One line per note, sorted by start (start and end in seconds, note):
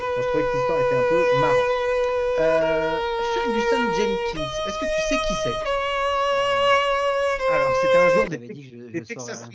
0.00 2.60 B4
2.60 4.34 A#4
4.36 5.65 D#5
5.65 7.39 C#5
7.39 8.26 C5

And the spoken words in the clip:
Bon, je trouvais que l'histoire était un peu marrant. Euh, Ferguson Jenkins est-ce que tu sais qui c'est? Alors là, Alors c'était un joueur des, je, je Texas, saurais.